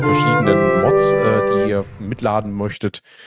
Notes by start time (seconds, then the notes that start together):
0.00 D3 F4 A4 F5
0.25 B4
0.42 E3 G4 C5 E5
0.64 F3
0.86 G3 B4 D5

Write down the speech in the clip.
verschiedenen Mods, äh, die ihr mitladen möchtet,